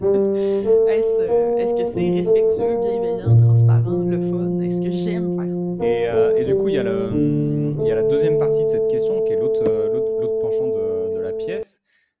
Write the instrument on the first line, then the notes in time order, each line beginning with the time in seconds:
tuba
0.00 G3
0.64 A3
1.28 A#3
1.95 F3
2.24 A3
2.58 A#3
3.25 A#2
3.85 F3
5.79 A#3
6.11 A3
6.45 G3
7.11 D3
7.77 A3